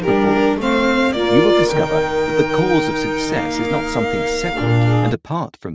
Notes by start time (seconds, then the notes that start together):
0.00 G3 G4 A#4
0.07 D4
0.57 A3 C4 C5 F5
1.12 A#3 F4 A#4 D5
1.68 D#3 D#4 G5
3.33 A#3 F5
4.56 A#2 D4
4.85 G#4